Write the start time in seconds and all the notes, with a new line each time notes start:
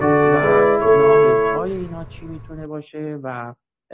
0.00 D3 F#4 A4 D5
0.42 G#3 E4 B4
0.80 A3 A4 C#5